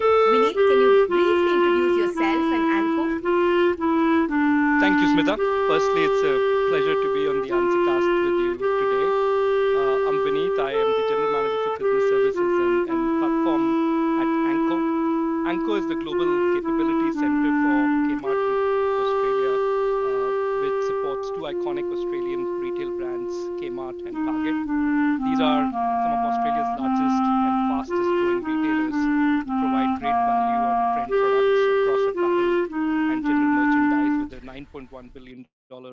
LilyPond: \new Staff \with { instrumentName = "clarinet" } { \time 4/4 \tempo 4 = 56 a'8 g'8 f'4 e'4 f'8 e'8 | d'4 g'2 f'4 | g'2 a'4 g'8 f'8 | e'2. f'8 e'8 |
d'4 g'2. | f'2~ f'8 dis'8 d'8 c'8 | ais4 c'4 f'8 dis'8 d'8 c'8 | ais4 g'4 f'8 dis'8 d'4 | }